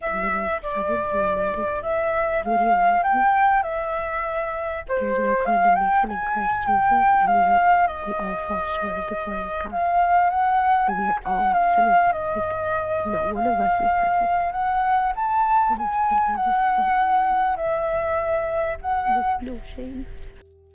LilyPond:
\new Staff \with { instrumentName = "flute" } { \time 4/4 \tempo 4 = 99 e''4 d''2 e''4 | f''4 g''4 e''2 | c''4 f''8 g''8 gis''4 g''4 | f''4 dis''2. |
f''4 fis''4 gis''8 fis''8 f''4 | dis''2 f''2 | fis''4 a''4 gis''4 fis''4~ | fis''4 e''2 fis''4 | }